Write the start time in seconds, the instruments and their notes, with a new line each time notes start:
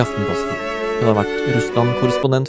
0.00 cello C#4, viola G#4, violin C#5 E5
0.57 cello A3, viola A4
1.13 cello D4, viola F#4, violin A4 F#5
1.69 cello B3, violin B4 D5